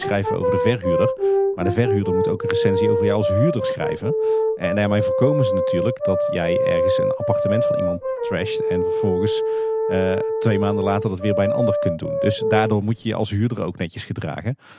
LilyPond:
\new Staff \with { instrumentName = "horn" } { \time 4/4 \tempo 4 = 150 g'8 a'8 b'4 c''4 g'4 | f'8 g'8 a'4 ais'2 | d''4 c''8 ais'8 a'4. d''8 | c''2. d''4 |
c''2 d''2 | c''8 ais'8 a'2.~ | a'1 | d''2 cis''4 a'4 | }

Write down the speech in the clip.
schrijven over de verhuurder, maar de verhuurder moet ook een recensie over jou als huurder schrijven. En daarmee voorkomen ze natuurlijk dat jij ergens een appartement van iemand trasht en vervolgens twee maanden later dat weer bij een ander kunt doen. Dus daardoor moet je je als huurder ook netjes gedragen.